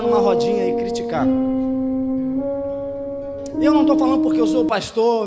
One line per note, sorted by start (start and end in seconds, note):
0.00 1.18 A#3
1.18 2.35 C4
2.35 3.53 C#4
3.53 4.69 D#4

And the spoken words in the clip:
numa rodinha e criticar. Eu não estou falando porque eu sou pastor,